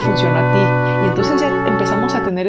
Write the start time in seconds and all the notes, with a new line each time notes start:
0.00 B2 D4 F#4 B4
1.18 F#3 C#4 A4